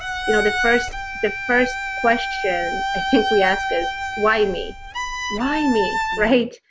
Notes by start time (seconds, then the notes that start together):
0.00 F#5
0.92 G5
4.94 B5
5.40 A5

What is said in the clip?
you know, the first the first question I think we ask is, "Why me? Why me?" Right?